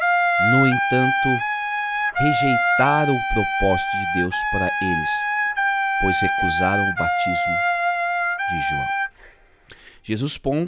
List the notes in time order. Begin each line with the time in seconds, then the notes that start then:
0.00 F5
0.71 G5
1.39 G#5
2.15 F5
2.84 G5
4.30 G#5
5.55 G5
6.96 F5
8.38 G5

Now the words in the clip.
no entanto, rejeitaram o propósito de Deus para eles, pois recusaram o batismo de João. Jesus